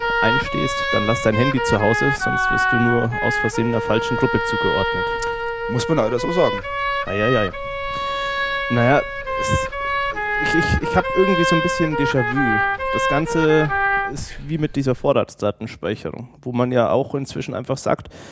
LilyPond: \new Staff \with { instrumentName = "oboe" } { \time 4/4 \tempo 4 = 136 ais'4 cis''2 c''8 ais'8 | gis'4 fis'2 gis'4 | ais'1~ | ais'2 b'4 cis''4 |
dis''4 cis''2.~ | cis''4 c''4 cis''4 gis'4~ | gis'8 ais'8 c''2 ais'8 gis'8 | g'4 c''4 ais'8 gis'8 g'4 | }